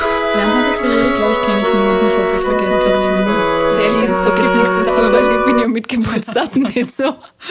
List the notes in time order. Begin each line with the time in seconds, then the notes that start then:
0.00 E4 G#4 B4 E5
0.43 D#4
0.77 C#4 C#5
1.20 B3
1.61 A#3 F#4
2.43 B3 B4 D#5
3.23 E3 G#4 C#5
4.02 F#3 F#4 A#4
4.84 B3 B4 D5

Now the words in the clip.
22. Juli, glaube ich, kenne ich niemanden. Ich hoffe, ich vergesse gerade niemanden. Seltenstes ich sage jetzt nichts dazu, weil ich bin ja mit Geburtsdaten nicht so.